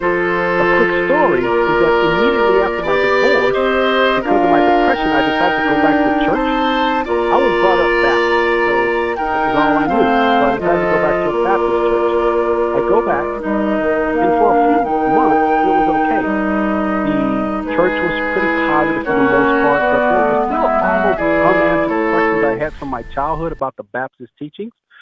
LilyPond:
<<
  \new Staff \with { instrumentName = "flute" } { \time 4/4 \tempo 4 = 85 c''2 d''2~ | d''4 dis''4 f''4 g''4~ | g''4 a''4 ais''2~ | ais''4 g''4 f''4 dis''4 |
d''2. dis''4 | f''4 g''2 dis''4~ | dis''4 b'2 cis''4 | d''4 e''4 d''4 cis''4 | }
  \new Staff \with { instrumentName = "oboe" } { \time 4/4 a'2 ais'2 | d''4 c''4 ais'2~ | ais'4 c''4 d''2~ | d''4 ais'4 c''4 a'4 |
ais'1~ | ais'1~ | ais'4 gis'2 fis'4~ | fis'4 e'8 fis'8 gis'4 a'4 | }
  \new Staff \with { instrumentName = "clarinet" } { \time 4/4 f'1 | g'2 f'4 dis'4~ | dis'2 f'2~ | f'4 dis'8 d'8 c'4 f'4~ |
f'2. dis'4~ | dis'8 d'8 dis'2.~ | dis'2 e'4 cis'4 | b2 e'2 | }
  \new Staff \with { instrumentName = "bassoon" } { \time 4/4 f2 ais2 | b4 c'4 d'4 dis'4 | d'4 c'4 ais2~ | ais4 dis'4 a4 f4 |
ais2~ ais8 gis8 g8 dis8 | ais4 dis2 g4~ | g4 gis2 ais4 | b8 a8 gis8 fis8 e4 a4 | }
>>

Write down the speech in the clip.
a quick story is that immediately after my divorce, because of my depression, I decided to go back to church. I was brought up Baptist, so it was all I knew. So I decided to go back to a Baptist church. I go back, and for a few months, it was okay. The church was pretty positive for the most part, but there were still all those unanswered questions I had from my childhood about the Baptist teachings.